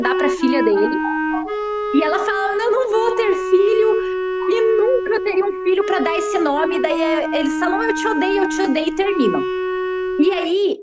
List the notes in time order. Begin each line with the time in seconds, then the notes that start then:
0.00 F#4
0.37 E4
0.72 D#4
1.44 G#4
2.89 F#4
5.77 G#4
6.53 F#4
6.87 E4
7.20 D#4
9.02 F#4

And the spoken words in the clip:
dar para a filha dele. E ela fala: Eu não vou ter filho, e nunca teria um filho para dar esse nome. Daí é, eles falam: Eu te odeio, eu te odeio, e terminam. E aí